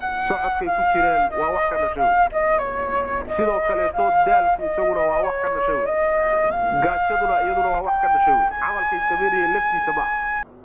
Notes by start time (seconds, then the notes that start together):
0.00 F#5
0.65 F5
1.30 D#5
1.97 F5
2.32 D#5
2.58 C#5
3.26 D#5
3.92 F5
4.58 D#5
5.23 C#5
5.85 D#5
6.50 F5
7.86 G5
8.50 G#5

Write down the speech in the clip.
socodkay ku jireen waa wax ka dhashay wy sidoo kaleeto daalku isaguna waa wax ka dhashay wy gaajaduna iyaduna waa wax ka dhashay wy camalkay samaynayeen laftiisa maaha.